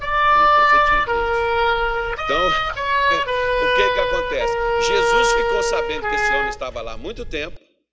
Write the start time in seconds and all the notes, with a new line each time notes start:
0.00 D5
1.07 A#4
2.17 D#5
2.75 C#5
3.26 B4
4.39 A#4
6.02 G#4